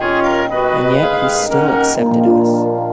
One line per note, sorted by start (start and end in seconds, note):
0.00 0.49 C#4
0.00 0.49 F4
0.00 0.23 G#4
0.00 0.48 C#5
0.24 0.48 A#4
0.48 0.99 B3
0.48 0.98 F#4
0.48 1.49 B4
0.48 0.97 D#5
0.98 1.48 G#3
0.98 1.47 G#4
0.98 1.50 F5
1.48 1.96 A#3
1.48 1.96 C#4
1.48 1.96 A#4
1.48 1.96 F#5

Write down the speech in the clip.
And yet, He still accepted us,